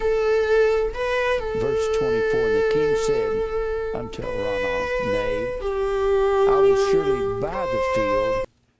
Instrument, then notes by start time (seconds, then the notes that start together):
viola
0.00 A4
0.94 B4
1.39 A4
4.22 B4
5.60 G4
7.53 C5